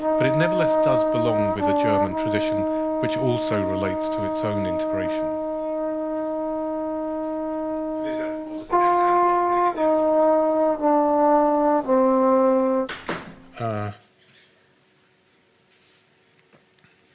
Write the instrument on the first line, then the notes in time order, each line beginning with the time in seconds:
trombone
0.00 D#4
1.58 D4
2.09 D#4
8.71 F4
9.75 D#4
10.79 D4
11.84 C4